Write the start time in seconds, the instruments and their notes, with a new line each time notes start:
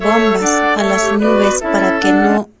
0.00 bassoon A3, clarinet A4, oboe C#5, flute E5
0.40 bassoon D4, oboe D5, flute F#5
0.77 bassoon A3, oboe C#5, flute E5
1.00 clarinet G4
1.19 bassoon B3, clarinet F#4, oboe B4, flute D5
1.60 bassoon C#4, clarinet E4, oboe A4, flute E5
2.00 clarinet D4, bassoon D4, flute F#5
2.20 clarinet C#4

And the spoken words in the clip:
bombas a las nubes para que no